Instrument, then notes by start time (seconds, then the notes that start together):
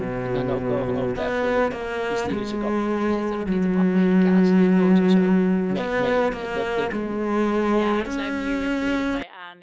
cello
0.00 B2
1.15 B3
1.72 A#3
2.31 G#3
3.46 F#3
5.76 B3
6.32 A#3
6.92 G#3
8.05 C#4